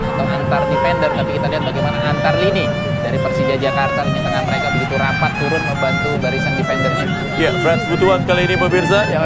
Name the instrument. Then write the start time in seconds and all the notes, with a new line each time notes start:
violin
0.01 C5
1.75 D5
3.14 C5
3.61 C#5
4.02 D#5
4.46 F5
4.91 G5
5.34 G#5
5.74 F5
6.21 G5
6.62 E5
7.07 F5
8.28 G5
8.70 A5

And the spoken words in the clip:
atau antar defender, tapi kita lihat bagaimana antar lini dari Persija Jakarta lini tengah mereka begitu rapat turun membantu barisan defendernya. Ya, Frans Butuan kali ini pemirsa yang